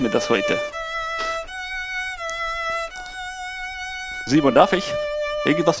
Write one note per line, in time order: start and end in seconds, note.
0.00 0.71 D5
0.72 1.44 E5
1.47 2.17 F#5
2.17 2.89 E5
2.90 4.34 F#5
4.35 5.77 D5